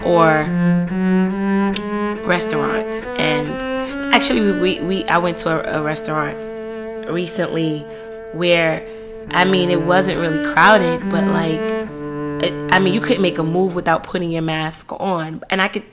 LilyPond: \new Staff \with { instrumentName = "cello" } { \time 4/4 \tempo 4 = 139 a4 f4 fis4 g4 | gis4 a2 b4 | c'4 cis'4 d'4 a4~ | a1~ |
a1~ | a4. d2 d'8~ | d'8 b4 g4 a4 d8~ | d1 | }